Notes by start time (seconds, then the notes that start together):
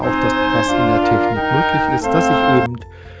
0.00 C4 D#4 C5 G#5
0.65 D4 F4 F5
1.02 A#4
1.34 D#4 G5
1.99 A3 C4 C5 F5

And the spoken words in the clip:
auch, dass was in der Technik möglich ist, dass ich eben